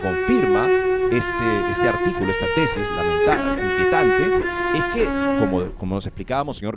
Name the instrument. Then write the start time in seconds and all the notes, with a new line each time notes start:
cello
0.00 F#4
1.11 F4
2.22 A#4
2.76 G#4
3.34 C#4
3.57 F#4
4.42 F4
5.03 C#4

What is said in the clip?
confirma este, este artículo, esta tesis lamentable, inquietante, es que como, nos explicábamos, señor